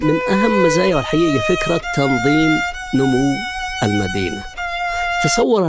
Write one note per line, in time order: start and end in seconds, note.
0.01 0.91 B4
0.91 1.82 D#5
1.82 2.73 F5
2.73 4.55 F#5
4.57 5.43 F5